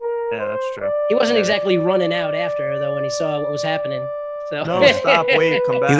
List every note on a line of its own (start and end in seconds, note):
0.00 0.38 A#4
0.38 0.78 C5
0.80 4.72 D5
4.72 5.11 C5
5.14 5.92 B4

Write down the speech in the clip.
Yeah, that's true. He wasn't Yeah, exactly running out after her though when he saw what was happening. So No, stop, wait, come He's back.